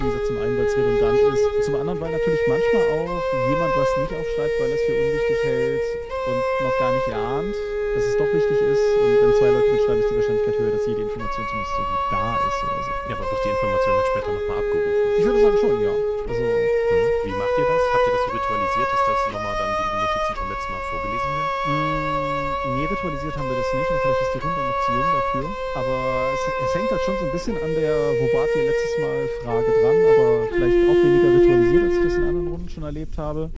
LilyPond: \new Staff \with { instrumentName = "viola" } { \time 4/4 \tempo 4 = 59 gis'2 ais'4 c''4 | ais'2 c''4 gis'4~ | gis'2. cis''4~ | cis''4 c''4 gis'2 |
ais'4 b'4 cis''4 dis''4 | cis''2. c''4 | cis''4 c''2 ais'4~ | ais'4 a'4 f'2 | }